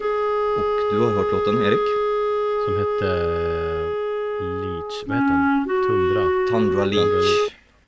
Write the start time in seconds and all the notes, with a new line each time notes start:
0.00 G#4
5.06 C#4
5.65 F#4
6.89 G#4